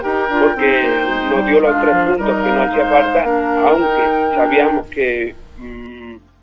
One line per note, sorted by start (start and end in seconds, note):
0.00 0.28 D#4
0.00 0.28 G4
0.00 0.56 A#4
0.00 1.61 G5
0.28 0.55 D4
0.28 0.55 F4
0.55 0.81 C4
0.55 1.62 D#4
0.55 1.64 C5
0.81 1.08 A#3
1.09 1.34 G#3
1.34 1.60 G3
1.61 1.88 G#3
1.61 2.17 D4
1.61 2.17 F4
1.61 2.16 F5
1.91 2.18 F3
2.17 2.69 G3
2.17 3.23 D#4
2.17 2.71 A#4
2.17 2.41 D#5
2.41 3.75 F5
2.69 3.22 G#3
2.69 3.25 C5
3.22 3.76 A#3
3.22 3.77 D4
3.22 4.86 A#4
3.78 4.86 D#3
3.78 4.30 D#4
3.78 4.86 G5
4.30 4.83 D4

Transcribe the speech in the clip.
porque nos dio los tres puntos que no hacía falta, aunque sabíamos que mm,